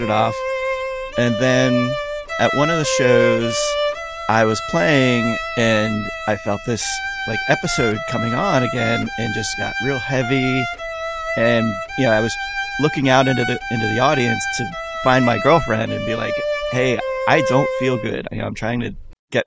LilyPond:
\new Staff \with { instrumentName = "violin" } { \time 4/4 \tempo 4 = 106 c''2 d''2 | e''4 c''4 d''4 e''4~ | e''1 | g''4. f''8 e''4. f''8 |
g''2 f''4 e''4~ | e''4 g''2 fis''4 | g''2 e''2 | d''2 c''2 | }